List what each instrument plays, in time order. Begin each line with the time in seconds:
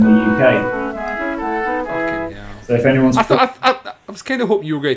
0.00 bassoon B2, clarinet D#4, oboe F#4, flute B4
0.48 bassoon B3
0.70 bassoon A3, clarinet C#4
0.91 bassoon G#3, clarinet B3, oboe G#4, flute E5
1.16 bassoon C#4, clarinet E4
1.37 bassoon A3, oboe A4, flute F#5
1.62 bassoon B3, clarinet D#4
1.84 bassoon E3, clarinet E4, oboe G#4, flute E5